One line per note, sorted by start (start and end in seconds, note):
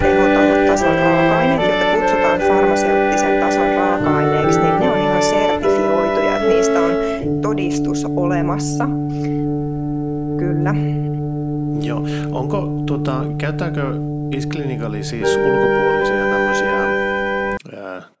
0.00 0.81 G3
0.00 0.78 D4
0.00 1.57 G4
0.00 0.77 B4
0.78 1.59 E3
0.78 1.58 E4
0.78 1.57 C5
1.57 2.39 F#3
1.57 6.40 D4
1.57 2.37 A4
1.57 1.97 D5
2.00 2.38 C5
2.38 3.99 G3
2.38 3.99 G4
2.38 3.98 B4
4.00 4.40 D3
4.00 4.41 F#4
4.00 4.79 A4
4.42 4.77 E3
4.42 4.81 G4
4.77 5.57 F#3
4.77 5.61 A4
4.77 5.59 D5
5.61 6.39 G3
5.61 6.39 B4
5.61 7.19 E5
6.39 7.19 A3
6.39 7.20 C#4
6.39 15.19 A4
7.19 15.19 D3
7.19 17.57 D4
7.19 15.19 F#5
15.19 17.57 G3
15.19 16.00 A#4
15.19 17.57 G5
16.00 17.57 B4